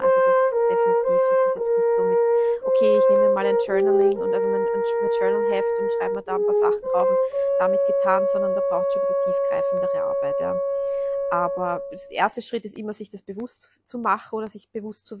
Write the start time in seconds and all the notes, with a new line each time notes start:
0.00 C5
0.52 A#4
1.04 C5
1.57 A#4
2.62 C5
3.40 A#4
3.68 G4
4.15 A#4
6.26 G#4
6.82 C5
7.30 C#5